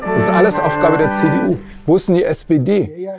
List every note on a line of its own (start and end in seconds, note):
0.00 0.50 F#3
0.00 0.49 A3
0.00 0.52 A4
0.00 0.50 D5
0.49 1.00 D3
0.49 1.49 D4
0.49 0.77 G4
0.49 1.01 C5
0.78 1.01 F#4
1.01 1.51 G3
1.01 1.51 G4
1.01 1.51 B4